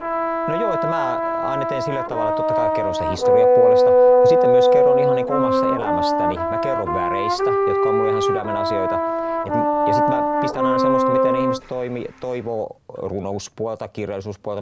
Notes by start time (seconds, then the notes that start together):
0.00 E4
2.12 D#4
3.17 B3
5.27 C4
5.84 D4
6.35 E4
6.86 F4
7.38 G4
8.43 E4
9.47 D4
10.55 C4